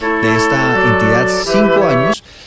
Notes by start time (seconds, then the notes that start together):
0.00 A3 E4 A4 C#5
0.72 F#3 F#4 D5
1.44 E3 G4 B4 E5
1.80 C#5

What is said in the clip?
de esta entidad cinco años